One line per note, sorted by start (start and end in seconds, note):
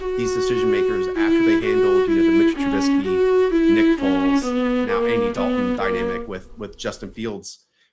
0.00 1.15 F#4
1.15 1.62 E4
1.62 2.07 F#4
2.07 2.53 E4
2.56 3.02 C#4
3.04 3.51 F#4
3.51 3.97 E4
3.97 4.41 C#4
4.41 4.87 B3
4.87 5.34 A#3
5.35 5.79 B3
5.79 6.26 A#3